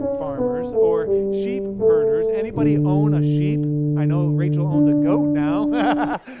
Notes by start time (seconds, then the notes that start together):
0.00 C#4
0.37 B3
0.73 A3
1.06 G3
1.79 A3
2.56 D3
4.70 D4